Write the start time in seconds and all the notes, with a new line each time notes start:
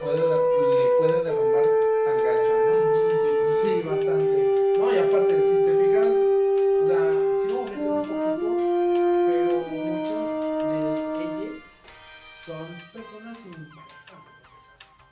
0.00 B4
1.26 A4
3.87 G4
7.75 D4
8.06 D#4
8.36 F4
9.67 D#4